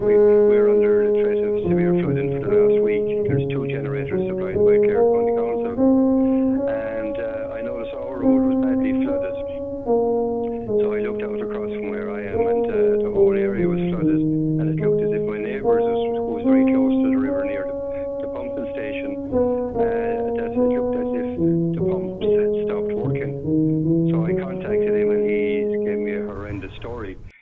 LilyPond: \new Staff \with { instrumentName = "tuba" } { \time 4/4 \tempo 4 = 73 gis2 f8 cis8 gis4 | cis4 fis8 gis8 ais4 c'4 | cis'2 c'4 cis'4 | ais4 gis2 ais8 gis8 |
g8 f8 dis4 gis4 ais4 | c'4 cis'2~ cis'8 b8 | ais4 b4 e8 fis8 gis4 | cis8 dis8 e8 fis8 gis2 | }